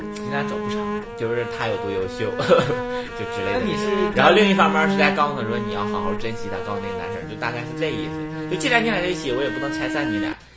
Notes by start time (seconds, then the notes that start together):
0.00 G#3
1.03 A#3
2.03 B3
3.08 A#3
3.61 G#3
4.13 G3
5.17 G#3
6.19 A#3
7.21 D#3
9.28 D#4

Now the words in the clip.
你俩走不长，就是他有多优秀，就之类的。那你是，然后另一方面是在告诉他说你要好好珍惜他，告诉那个男生，就大概是这意思。就既然你俩在一起，我也不能拆散你俩。